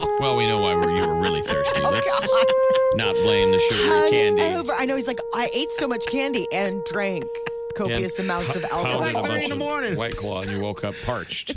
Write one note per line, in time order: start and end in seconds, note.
0.00 1.48 G#4
1.48 2.23 C#5
2.25 3.00 C5
3.01 3.75 A#4
3.75 4.50 G#4
4.50 11.25 A#4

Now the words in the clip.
Well, we know why we're, you were really thirsty. Oh, Let's God. not blame the sugary Hung candy. Over. I know he's like, I ate so much candy and drank copious amounts of alcohol. a Three in the morning. White Claw, and you woke up parched.